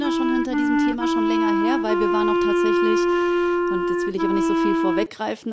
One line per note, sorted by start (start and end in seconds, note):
0.00 0.45 E4
0.49 0.94 D4
0.98 1.85 E4
1.85 4.12 F4
4.16 5.06 E4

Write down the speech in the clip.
da schon hinter diesem Thema schon länger her, weil wir waren auch tatsächlich Und jetzt will ich aber nicht so viel vorweggreifen.